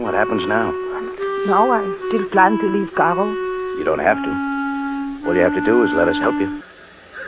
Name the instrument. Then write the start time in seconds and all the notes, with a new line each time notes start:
clarinet
0.02 F#4
1.16 G4
1.98 F#4
2.31 E4
2.91 F#4
4.04 C#4
5.19 D4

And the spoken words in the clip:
what happens now? Now I still plan to leave Cairo. You don't have to. All you have to do is let us help you.